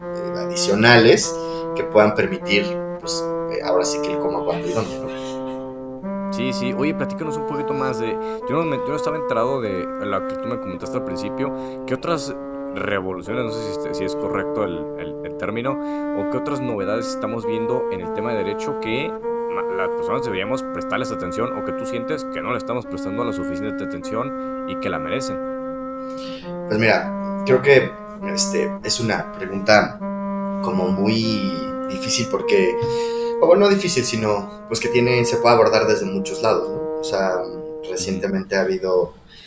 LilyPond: \new Staff \with { instrumentName = "bassoon" } { \time 4/4 \tempo 4 = 50 f4 e4 f8 e8 d4 | c4 g4 a4 b4 | c'4 c4 cis4 d4~ | d4 d'4 c'8 ais8 a4 |
ais4 c'2 cis'4 | c'2 f8 g8 gis8 g8 | gis4 g4 c'4 ais4 | gis4 ais4 dis2 | }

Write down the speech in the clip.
eh, adicionales que puedan permitir, pues, eh, ahora sí que el cómo, cuándo y dónde, ¿no? Sí, sí. Oye, platícanos un poquito más de... Yo no, yo no estaba enterado de lo que tú me comentaste al principio. ¿Qué otras revoluciones, no sé si, este, es correcto el, el, término, o qué otras novedades estamos viendo en el tema de derecho que las personas deberíamos prestarles atención o que tú sientes que no le estamos prestando la suficiente atención y que la merecen? Pues mira, creo que este, es una pregunta como muy difícil porque, bueno, no difícil, sino pues que tiene, se puede abordar desde muchos lados, ¿no? O sea, recientemente ha habido